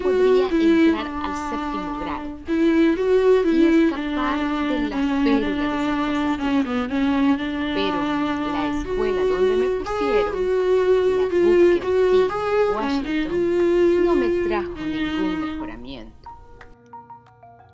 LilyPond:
\new Staff \with { instrumentName = "viola" } { \time 4/4 \tempo 4 = 122 fis'4 e'4 d'2~ | d'4 e'4 fis'4 e'4 | d'2 cis'4 d'4~ | d'4 cis'8 b8 cis'4 d'4~ |
d'2 fis'2 | gis'4 fis'2 f'4 | fis'4 gis'4 cis'8 dis'8 f'4~ | f'2 dis'2 | }